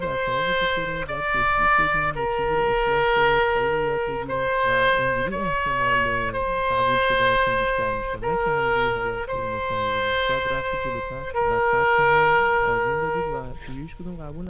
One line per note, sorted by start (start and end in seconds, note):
0.00 1.05 C5
1.08 2.13 D5
2.15 4.25 A#4
4.28 5.31 C5
5.31 6.33 C#5
6.33 8.17 C5
8.22 9.27 A#4
9.27 11.33 C5
11.33 13.44 A#4